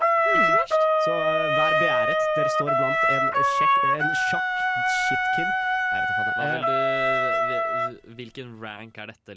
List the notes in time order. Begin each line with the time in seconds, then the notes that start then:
0.00 E5
0.70 D#5
2.66 E5
3.33 C#5
3.99 F#5
6.61 E5